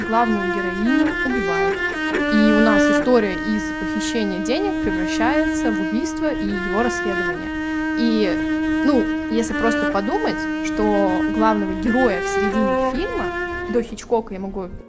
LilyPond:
\new Staff \with { instrumentName = "cello" } { \time 4/4 \tempo 4 = 139 f'2 dis'8 f'8 g'4 | f'8 dis'8 d'2 dis'4~ | dis'1~ | dis'2. f'4~ |
f'4 dis'2.~ | dis'2 d'4 dis'4~ | dis'2.~ dis'8 f'8 | g'4 c'4 f'2 | }